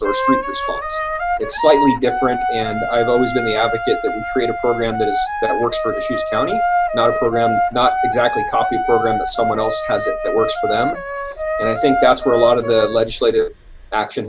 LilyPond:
\new Staff \with { instrumentName = "flute" } { \time 4/4 \tempo 4 = 148 c''4 cis''4 dis''4 f''8 cis''16 gis''16 | ais''4 fis''4. f''4.~ | f''1 | fis''4 gis''4 dis''2 |
f''4 dis''4 f''4 fis''4 | gis''4 fis''2 f''8 dis''8~ | dis''2 f''4 cis''4 | dis''4 f''4 dis''4 cis''4 | }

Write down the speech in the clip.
or a street response. It's slightly different, and I've always been the advocate that we create a program that is that works for Deschutes County, not a program, not exactly copy a program that someone else has it that works for them. And I think that's where a lot of the legislative action